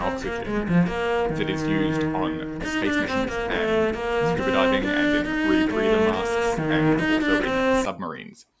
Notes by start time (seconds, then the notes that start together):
0.00 C4
0.23 A#3
0.45 G#3
0.68 F3
0.86 A#3
1.29 D#3
2.63 D#4
2.85 D4
3.07 C4
3.28 A#3
3.54 A3
3.93 A#3
4.38 C4
4.83 D4
5.25 D#4
5.70 A3
6.13 A#3
6.57 D#3
6.99 D#4
7.21 D4
7.44 C4